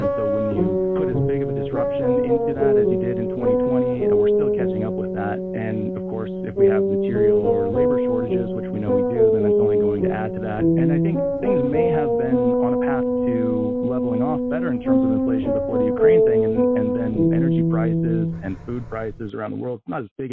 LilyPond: \new Staff \with { instrumentName = "tuba" } { \time 4/4 \tempo 4 = 105 cis'4 fis4 cis4 cis'8 b8 | ais8 gis8 fis4 b4 gis4 | fis2.~ fis8 g8~ | g8 gis8 ais8 b4 fis4 b8 |
a8 gis4 fis4 e4 cis'8 | b8 ais4 b2~ b8~ | b2 c'4 cis'8 b8 | a4 b4 e2 | }